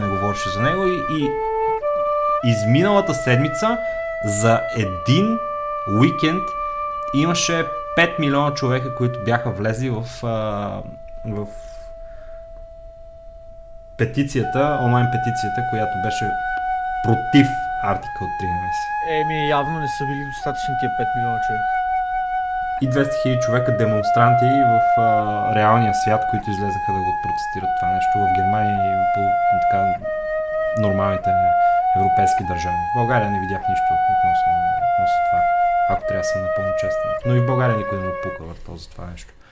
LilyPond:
\new Staff \with { instrumentName = "flute" } { \time 4/4 \tempo 4 = 50 d''4 a'8 d''8 e''2 | d''1 | e''1 | fis''2. gis''4~ |
gis''4 fis''2 dis''4 | f''4 fis''4 gis''4 fis''4 | f''4 dis''4 f''8 fis''8 gis''4 | fis''4 f''4 dis''4 cis''4 | }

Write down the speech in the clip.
не говореше за него и, и изминалата седмица за един уикенд имаше 5 милиона човека, които бяха влезли в, в петицията, онлайн петицията, която беше против Артикъл 13. Еми, явно не са били достатъчни тия 5 милиона човека. И 200 000 човека демонстранти в а, реалния свят, които излезнаха да го протестират това нещо в Германия и по така нормалните европейски държави. В България не видях нищо относно, относно това, ако трябва да съм напълно честен. Но и в България никой не му пука върто за това нещо.